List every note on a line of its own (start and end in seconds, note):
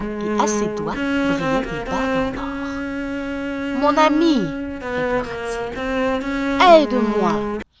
0.00 0.93 G#3
0.95 1.39 C#4
1.39 1.63 C4
1.64 1.86 A#3
1.86 2.33 C4
2.36 4.81 C#4
4.81 5.25 B3
5.25 5.71 A#3
5.75 6.21 C4
6.21 6.66 C#4
6.66 7.60 G#3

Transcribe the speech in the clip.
et à ses doigts brillaient des bagues en or. Mon ami, implora-t-il, aide-moi,